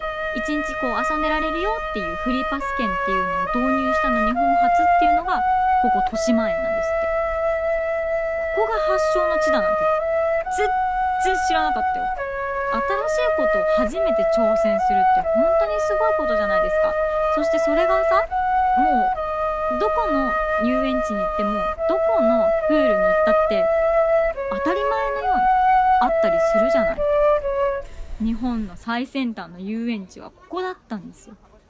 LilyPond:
\new Staff \with { instrumentName = "flute" } { \time 4/4 \tempo 4 = 69 dis''2. cis''4 | dis''4 f''4 fis''4 e''4~ | e''2 dis''4. e''8 | fis''2 cis''4 dis''4 |
e''4 fis''8 e''8 dis''2 | e''4 fis''4 dis''2~ | dis''4 e''4 dis''4 e''4 | cis''4 fis''4 e''4 d''8 cis''8 | }